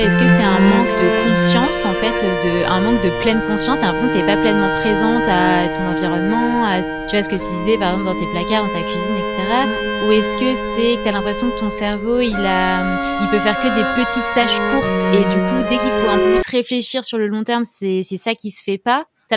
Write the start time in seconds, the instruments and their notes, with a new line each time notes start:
0.00 cello F3 F4, oboe A4, clarinet C5
0.42 cello G3, oboe A#4
0.81 cello A3, oboe C5
1.27 cello F3
1.61 cello A#3, clarinet D5
2.04 oboe A#4
2.46 cello A#2
3.28 cello D#3 D#4, clarinet G5
7.38 cello G#3, oboe C5, clarinet D#5
8.19 cello G#4
12.31 cello C#4, oboe C#5, clarinet F5
13.54 cello C4
13.98 cello A#3 A#4
14.39 cello G#3
14.80 cello F#3, clarinet D#5
15.63 cello G#3 G#4, oboe C5
16.02 cello F#4